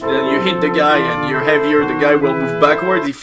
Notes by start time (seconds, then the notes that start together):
0.00 A3 C4 E4 A4
0.22 G3
0.42 F3 A4
0.88 E3 F4 D5
1.13 D3
1.31 A3 E4 C5
1.78 D#3 F#4
2.20 E3 E4 G#4 B4
2.63 A3 C5
2.70 A4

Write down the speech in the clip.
then you hit the guy, and you're heavier, the guy will move backwards. If